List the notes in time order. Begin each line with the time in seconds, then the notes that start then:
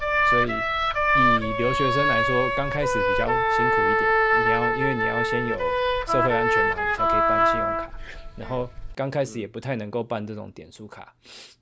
0.00 D5
0.47 E5
0.94 D5
1.40 C#5
2.81 B4
3.27 A4
5.58 B4
6.07 E4
6.29 A4
6.76 G#4
6.97 E4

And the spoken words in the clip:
所以以留学生来说，刚开始比较辛苦一点，你要因为你要先有社会安全嘛，你才可以办信用卡。然后刚开始也不太能够办这种点数卡，